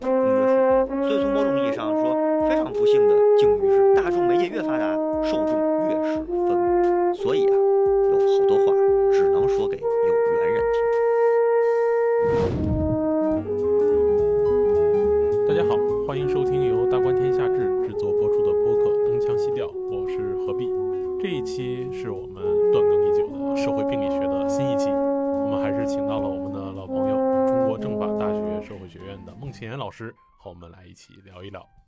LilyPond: \new Staff \with { instrumentName = "horn" } { \time 4/4 \tempo 4 = 67 c'4 cis'4 dis'4 gis'4 | g'8 f'8 dis'2 f'4 | g'2. ais'4~ | ais'2 dis'4 gis'4~ |
gis'2 fis'2 | gis'2 fis'2~ | fis'4 gis'4 cis'2~ | cis'2 c'4 gis4 | }